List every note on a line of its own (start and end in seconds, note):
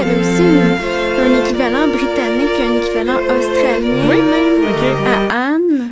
0.00 0.77 F3
0.00 0.78 C4
0.00 0.79 A4
0.00 1.52 F5
0.78 1.54 A3
0.78 4.59 F4
0.78 1.53 C5
1.52 3.07 A#3
1.52 3.05 A#4
1.52 3.04 D5
3.05 3.81 A3
3.05 3.81 C5
3.05 3.80 C5
3.80 4.55 A#3
3.80 5.30 A#4
3.80 4.59 D5
4.55 4.93 A3
4.55 5.30 G4
4.62 5.30 D#5
4.97 5.30 G3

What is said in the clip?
y avait aussi une, un équivalent britannique puis un équivalent australien, Oui. même, à Anne.